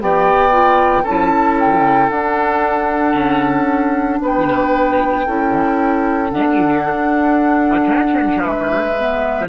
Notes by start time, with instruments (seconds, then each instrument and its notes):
0.00 bassoon B3, clarinet G4, oboe D5, flute G5
0.50 clarinet F4
1.03 bassoon C#4, clarinet E4, oboe A4, flute A5
1.59 flute G5
2.09 bassoon D4, clarinet D4, flute F#5
3.14 bassoon C#4
4.21 bassoon B3, oboe B4, flute G5
5.25 bassoon C#4, clarinet E4, oboe A4
6.29 clarinet D4, bassoon D4, flute F#5
8.40 bassoon G#3, oboe B4, flute E5
8.98 clarinet B3